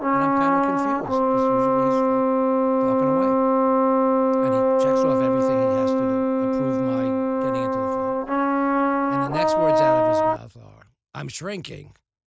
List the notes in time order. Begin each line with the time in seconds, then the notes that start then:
0.00 C#4
1.07 C4
8.27 C#4
9.33 D#4